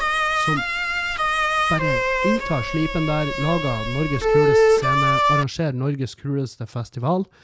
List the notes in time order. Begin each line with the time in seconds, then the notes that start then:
0.00 D#5
0.56 F5
1.18 D#5
1.78 C5
2.39 C#5
4.21 A4
4.82 D5